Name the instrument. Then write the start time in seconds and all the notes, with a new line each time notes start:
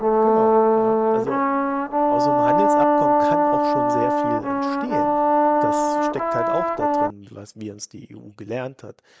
trombone
0.00 A3
1.27 C#4
1.90 D4
4.42 C#4
4.88 D4
6.18 E4
6.78 D4